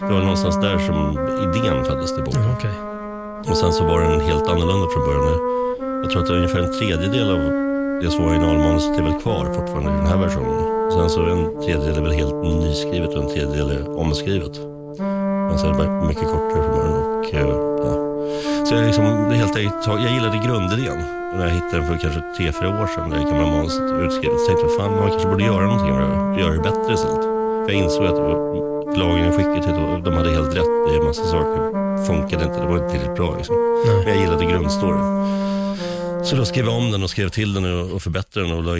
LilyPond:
\new Staff \with { instrumentName = "bassoon" } { \time 4/4 \tempo 4 = 52 g4 c'4 gis4 a4 | b4 c'4 cis'4 d'4 | f8 g8 a4 d2~ | d4 g4 a4 d4 |
d'4 e'4 f'4. e'8 | d'8 c'8 ais8 a8 g4 a4 | d4 d'4 c'8 ais8 a8 g8 | f4 ais8 a8 g4 f4 | }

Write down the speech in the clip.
Det var någonstans där som idén föddes till boken. Mm, okay. Och sen så var den helt annorlunda från början. Jag tror att ungefär en tredjedel av det som var originalmanuset är väl kvar fortfarande i den här versionen. Sen så en tredjedel är väl helt nyskrivet och en tredjedel är omskrivet. Men är det bara mycket kortare från början. Och, eh, ja. Så jag, liksom, helt enkelt, jag gillade grundidén. När jag hittade den för kanske tre, fyra år sedan, det gamla manuset utskrivet, så tänkte jag fan, man kanske borde göra någonting det, göra det bättre istället. För jag insåg att förlagen jag skickade till, de hade helt rätt i en massa saker. Funkade inte, det var inte tillräckligt bra. Liksom. Men jag gillade grundstoryn. Så då skrev jag om den och skrev till den och förbättrade den och la